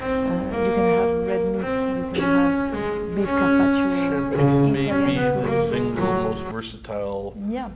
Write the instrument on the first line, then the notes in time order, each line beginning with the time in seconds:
double bass
0.00 C4
0.52 A#3
1.61 C4
2.19 C#4
2.72 G#3
3.25 C#4
4.36 C#3
4.89 C#4
5.16 B3
5.47 A#3
5.70 G#3
5.99 F#3